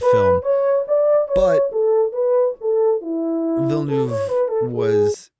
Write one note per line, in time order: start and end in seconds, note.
0.01 0.42 B4
0.42 0.85 C#5
0.87 1.28 D5
1.28 1.70 C#5
1.72 2.12 A4
2.12 2.55 B4
2.60 3.01 A4
3.01 3.87 E4
3.87 4.08 A4
4.08 4.28 C#5
4.28 4.48 B4
4.48 4.69 A4
4.73 5.14 G#4